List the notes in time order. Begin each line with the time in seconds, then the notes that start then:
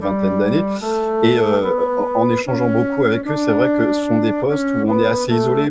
0.00 G3
0.80 A3
1.62 B3
2.45 C#4
3.24 D4
4.47 C#4
4.86 B3
5.28 A3